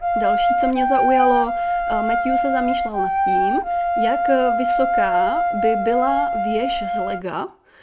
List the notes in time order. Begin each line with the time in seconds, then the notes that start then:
0.00 F5
0.74 G5
1.45 F5
2.92 G5
3.62 F5